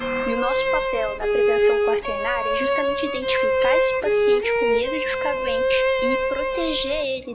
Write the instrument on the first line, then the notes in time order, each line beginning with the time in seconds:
violin
0.00 C5
1.21 G#4
2.02 C#5
3.22 C5
4.03 G#4
4.42 A#4
4.82 C5